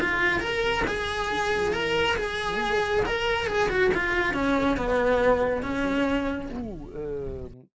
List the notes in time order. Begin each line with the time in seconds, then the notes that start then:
0.00 F4
0.40 A#4
0.87 G#4
1.72 A#4
2.16 G#4
3.05 A#4
3.47 G#4
3.69 F#4
3.93 F4
4.33 C#4
4.76 B3
5.62 C#4